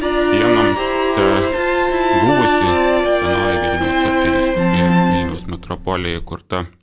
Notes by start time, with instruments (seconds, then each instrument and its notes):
0.00 cello D4, viola F4, violin D5 A#5
0.75 cello E4, viola G4, violin C5
1.53 viola F4, cello F4, violin A5
1.90 cello E4
2.26 cello D4, violin D5
2.65 cello C4
3.03 cello A#3, violin G5
3.79 cello C4, viola E4, violin C5
4.55 cello F3, viola C4, violin A5